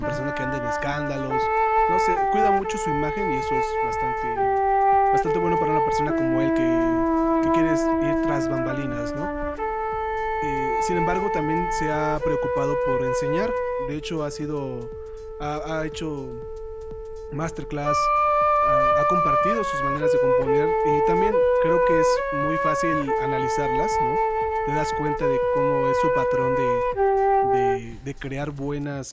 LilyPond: \new Staff \with { instrumentName = "flute" } { \time 4/4 \tempo 4 = 69 d'4. a'4 g'8 a'4~ | a'4 g'4 a'4 e'4~ | e'2 d'4 a'4~ | a'2 b'2 |
a'1~ | a'8 d''2 cis''8 b'8 a'8~ | a'8 b'4 cis''4 a'4.~ | a'4 b'2 g'4 | }